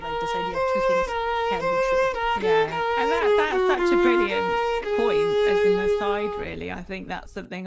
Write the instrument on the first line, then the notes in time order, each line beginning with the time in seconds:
violin
0.00 A#4
0.54 C5
1.07 A#4
1.60 C5
2.14 A#4
2.42 A4
2.71 A#4
3.21 G#4
3.52 F#4
3.77 F4
4.29 A#4
4.83 G#4